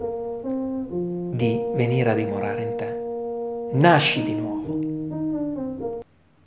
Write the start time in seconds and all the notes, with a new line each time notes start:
0.00 A#3
0.43 C4
0.90 F3
1.39 A#3
4.15 D#4
4.64 D#3
5.11 D#4
5.32 D4
5.55 C4
5.80 A#3